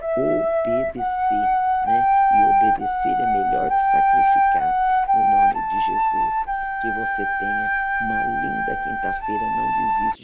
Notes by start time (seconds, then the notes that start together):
0.00 E5
0.96 F#5
1.85 G5
2.78 F#5
3.69 G5
4.59 F#5
5.06 G5
5.53 A5
6.46 G5
9.21 A5